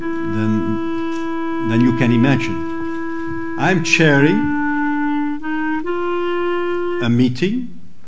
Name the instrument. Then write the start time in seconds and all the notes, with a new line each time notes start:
clarinet
0.00 E4
4.16 D4
5.39 D#4
5.83 F4